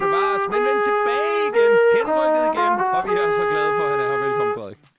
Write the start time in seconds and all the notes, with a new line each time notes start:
0.00 G4
0.51 G#4
1.53 A#4
2.06 D#4
2.56 F4
2.78 F#4
3.07 G#4